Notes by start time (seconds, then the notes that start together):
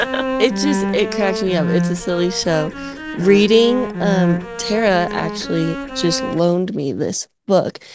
0.02 C4
0.50 G3
0.97 A3
1.48 F3
1.97 A#3
2.47 C4
2.72 C#4
2.96 D#4
3.19 D#3
3.45 G#3
3.94 F3
4.41 A#3
4.91 G#3
5.43 C#4
5.88 C4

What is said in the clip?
It just it cracks me up. It's a silly show. Reading, um, Tara actually just loaned me this book,